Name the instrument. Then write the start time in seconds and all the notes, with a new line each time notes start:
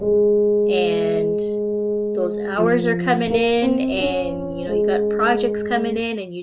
tuba
0.00 G#3
2.56 F3
3.29 A#3
3.61 C4
3.99 C#4
4.67 G#3